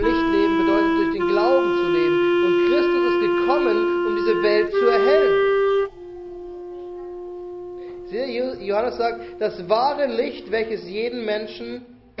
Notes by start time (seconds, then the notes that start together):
0.01 E4
1.17 F4
4.71 G4
5.88 F4